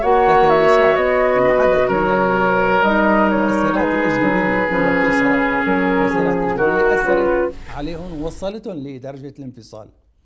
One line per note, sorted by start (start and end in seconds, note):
0.00 0.95 A#3
0.00 2.83 F#4
0.00 1.41 C#5
0.00 0.49 F#5
0.49 0.95 E5
0.95 1.88 B3
0.95 1.89 D#5
1.43 1.88 B4
1.88 2.81 F#3
1.88 3.74 A#4
1.88 2.82 C#5
2.81 3.72 G3
2.81 4.68 D#4
2.81 3.29 D#5
3.30 3.76 C#5
3.72 4.19 G#3
3.72 6.55 G#4
3.72 5.63 B4
4.21 4.68 F#3
4.68 5.15 F3
4.68 6.56 C#4
5.15 5.62 C#3
5.65 6.12 F#3
5.65 6.09 A#4
6.09 6.57 F3
6.09 6.56 G#4
6.56 7.01 D#3
6.56 7.50 F#4
6.56 7.03 F#4
6.56 7.03 A#4
7.01 7.48 C#3
7.01 7.50 F4
7.01 7.52 B4